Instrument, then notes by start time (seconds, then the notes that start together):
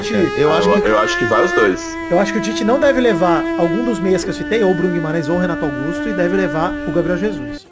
cello
0.00 G#4
0.87 F4
1.69 E4
4.25 D4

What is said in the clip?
Tite. É, eu Ah, acho eu, que eu acho que vai os dois. Eu acho que o Tite não deve levar algum dos meias que eu citei, ou o Bruno Guimarães ou o Renato Augusto, e deve levar o Gabriel Jesus.